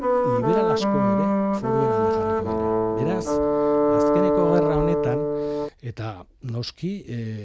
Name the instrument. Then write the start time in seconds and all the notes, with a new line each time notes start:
bassoon
0.00 B3
0.41 A3
0.79 G3
1.62 A3
2.43 A2
3.24 D3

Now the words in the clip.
liberal asko ere foruen alde jarriko dira. Beraz, azkeneko gerra honetan, eta noski e,